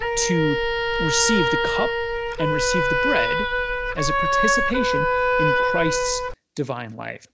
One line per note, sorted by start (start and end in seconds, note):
0.00 2.35 A#4
2.38 3.95 B4
3.96 4.73 C#5
4.73 6.31 B4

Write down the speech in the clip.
to receive the cup and receive the bread as a participation in Christ's divine life.